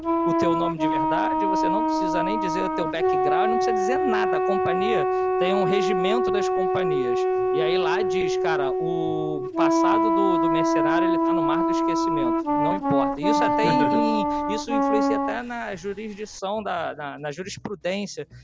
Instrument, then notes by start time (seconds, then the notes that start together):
saxophone
0.00 E4
0.74 D#4
2.94 F#4
9.50 E4
12.42 D4
12.78 C#4
13.18 D4
14.64 C#4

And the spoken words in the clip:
o teu nome de verdade, você não precisa nem dizer o teu background, não precisa dizer nada. A companhia tem um regimento das companhias. E aí lá diz, cara, o passado do, do mercenário ele tá no mar do esquecimento. Não importa. Isso até em, isso influencia até na jurisdição, da, na, na, jurisprudência,